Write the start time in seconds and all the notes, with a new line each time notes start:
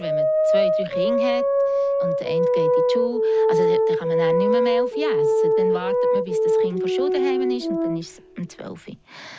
0.00 D#5
0.89 C#5
2.23 B4
3.11 A4
4.01 B4
4.92 A4
5.80 B4
6.27 A4
6.71 F#4
7.59 E4